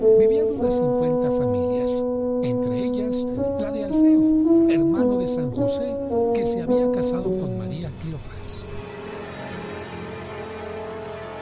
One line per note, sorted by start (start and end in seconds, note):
0.00 0.56 A3
0.58 3.36 B3
3.36 3.89 C#4
3.89 4.44 D#4
4.44 4.96 E4
4.96 5.52 B3
5.56 6.10 C#4
6.10 6.65 A#3
6.66 7.22 B3
7.23 7.78 F#3